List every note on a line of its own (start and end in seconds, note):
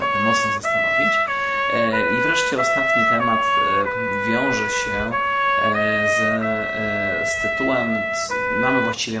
0.00 0.62 C#5
0.63 1.27 E5
1.27 1.91 C#5
1.91 2.55 B4
2.57 3.19 E5
3.19 3.83 C#5
3.84 5.11 B4
5.11 5.74 C#5
5.74 6.37 D#5
6.41 8.29 E5
8.29 8.93 B4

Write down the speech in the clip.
nad tym mocno zastanowić. I wreszcie ostatni temat wiąże się E, z, e, z tytułem. Mamy właściwie,